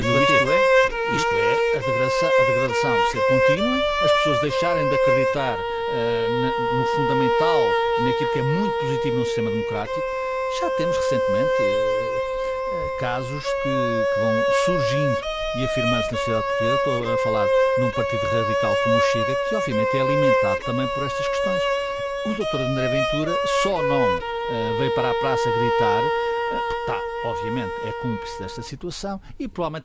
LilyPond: \new Staff \with { instrumentName = "violin" } { \time 4/4 \tempo 4 = 67 cis''8 c''8 ais'4 c''4 ais'8 c''8 | d''4 c''4 ais'2~ | ais'2. c''4~ | c''2. cis''4~ |
cis''4 dis''4 cis''4 c''4 | cis''2 c''4 cis''4~ | cis''4 dis''4 cis''8 b'8 ais'4~ | ais'1 | }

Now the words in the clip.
e debater. Isto é? Isto é a degradação, a degradação ser contínua, as pessoas deixarem de acreditar uh, no fundamental e naquilo que é muito positivo num sistema democrático. Já temos recentemente uh, casos que, que vão surgindo e afirmando-se na sociedade portuguesa. Estou a falar de um partido radical como o Chega, que obviamente é alimentado também por estas questões. O doutor André Ventura só não uh, veio para a praça gritar, uh, porque está, obviamente, é cúmplice desta situação e provavelmente